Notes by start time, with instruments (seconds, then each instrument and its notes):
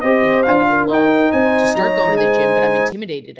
0.00 tuba C4, trombone G4, horn C5, trumpet D#5
0.42 tuba D4, trombone F4, trumpet F5
0.69 horn A#4
0.88 tuba D#4, trombone D#4, trumpet G5
1.32 tuba C4, horn C5, trumpet G#5
1.75 tuba F#3, horn C#5, trumpet A#5
2.06 tuba G#3
2.16 horn C5, trumpet G#5